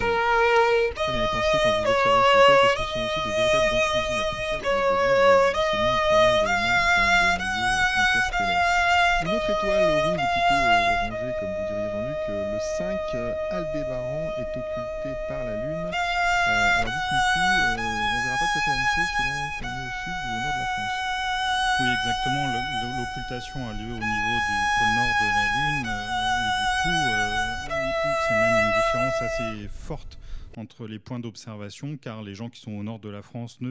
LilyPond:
\new Staff \with { instrumentName = "violin" } { \time 4/4 \tempo 4 = 65 ais'4 dis''4 cis''4 dis''4~ | dis''4 cis''4 dis''4 f''4 | fis''4 f''4 dis''4 f''4 | dis''1~ |
dis''4~ dis''16 f''4 fis''4 gis''8.~ | gis''4~ gis''16 fis''2~ fis''8.~ | fis''2 gis''2 | fis''2 e''2 | }